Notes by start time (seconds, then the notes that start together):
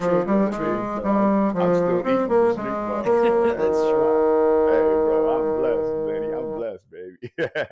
0.00 F3
0.26 G3
0.50 G#3
1.03 G3
1.53 F3
2.03 C4
2.28 A#3
2.56 G#3
3.04 A#3
3.56 D#3